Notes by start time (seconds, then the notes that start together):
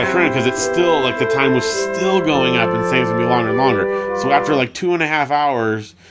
0.00 C4 E4 G4 C5
0.59 B3
1.17 A3 A4
1.72 G3 C5
2.31 F3 A4 D5
3.44 G3 G4 B4
4.06 F4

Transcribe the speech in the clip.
to around. turn because it's still like the time was still going up and saying it's gonna be longer and longer. So after like two and a half hours,